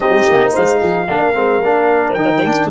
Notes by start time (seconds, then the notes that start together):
0.00 C4 D#4 G4 D#5
0.29 A#3
0.51 G#3 C5 F5
0.80 F3 G#4
1.08 A#3 D4 A#4
1.34 G#3 C4
1.62 A#3 D4
2.13 D#3 D#4 G5
2.44 D4